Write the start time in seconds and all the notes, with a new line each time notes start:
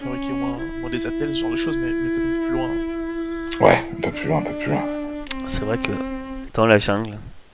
0.00 C#4
0.57 E4
4.11 D4
5.28 C4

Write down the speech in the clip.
fabriquer au moins, au moins des attelles, ce genre de choses, mais, mais peut-être un peu plus loin. Ouais, un peu plus loin, un peu plus loin. C'est vrai que dans la jungle,